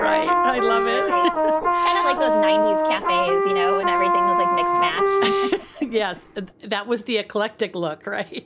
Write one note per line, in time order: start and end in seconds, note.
0.00 0.26 D#4
0.26 0.54 F4
0.57 1.10 G4
1.10 1.34 F4
1.34 1.62 D#4
1.64 2.17 F4
2.17 2.99 D#4
3.05 3.27 F4
3.27 3.82 G4
3.82 4.92 F4
4.96 5.51 G4